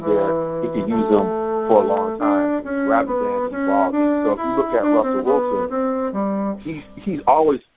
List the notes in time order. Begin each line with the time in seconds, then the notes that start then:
0.00 E3
0.89 A3
2.18 D4
2.64 C#4
3.06 B3
3.50 C#4
3.91 D4
4.36 E4
4.81 D4
5.02 C4
5.24 B3
5.69 C4
6.12 G3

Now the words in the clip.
there. He could use them for a long time rather than evolving. So if you look at Russell Wilson, he's he's always